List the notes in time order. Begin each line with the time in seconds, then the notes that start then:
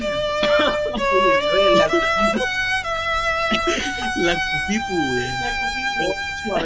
0.01 D5
0.97 C#5
1.40 D5
1.88 E5
2.36 F#5
2.83 E5
3.79 F#5
4.73 G5